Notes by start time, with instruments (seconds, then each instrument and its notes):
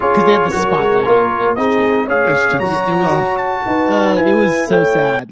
0.00 tuba C#4, trombone F4, horn G#4, trumpet C#5
0.51 tuba F#3, trombone F#4, horn A#4
0.77 tuba G#3
1.04 tuba A#3, trombone F4
1.55 tuba C4, trombone D#4, horn G#4, trumpet D#5
2.05 tuba C#4, trombone G#4, horn C#5, trumpet F5
2.59 tuba F#3, trombone F#4, trumpet A#5
3.09 tuba F#4
3.37 trumpet A5
3.66 tuba D#4, horn B4
4.15 trombone E4, tuba E4, trumpet G#5
4.67 tuba A3, horn C#5, trumpet G5